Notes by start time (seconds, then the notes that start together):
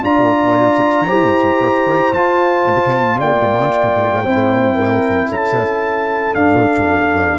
0.00 D4 F4 D5 A#5
1.07 E4 G4 C5
2.13 F4 A5
3.18 A#3 D5 G5
4.23 C4 E4 C5
4.74 A#4
5.28 C#4 A4 A5
6.33 D4 F5